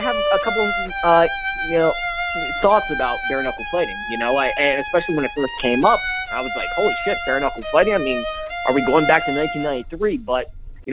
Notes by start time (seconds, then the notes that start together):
0.00 D5
0.43 F5
0.89 G5
1.78 F5
2.69 G5
3.58 G#5
5.36 A#5
5.61 G#5
5.82 F#5
6.26 F5
7.61 D#5
8.49 F5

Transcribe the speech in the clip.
have a couple, uh, you know, thoughts about bare knuckle fighting. You know, I and especially when it first came up, I was like, holy shit, bare knuckle fighting. I mean, are we going back to 1993? But you